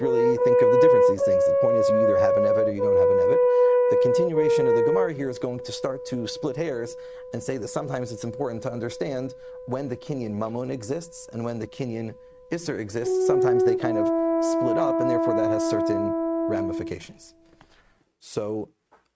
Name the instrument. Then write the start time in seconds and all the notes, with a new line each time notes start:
horn
0.00 A#4
0.36 B4
1.17 C#5
2.77 B4
4.33 A#4
5.12 B4
13.02 F#4
13.80 E4